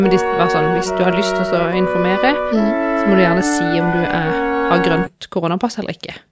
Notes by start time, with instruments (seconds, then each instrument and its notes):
0.00 bassoon A#3, clarinet F#4, oboe C#5, flute F#5
0.83 bassoon F#3, oboe A#4, flute E5
1.70 bassoon B3, oboe B4, flute D5
2.54 bassoon C#4, clarinet E4, oboe A4, flute E5
3.37 bassoon D4, clarinet D4, flute F#5
3.78 oboe B4
4.22 bassoon A#3, clarinet C#4, oboe C#5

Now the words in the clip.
men det var sånn, hvis du har lyst til å informere, så må du gjerne si om du er, har grønt koronapass eller ikke.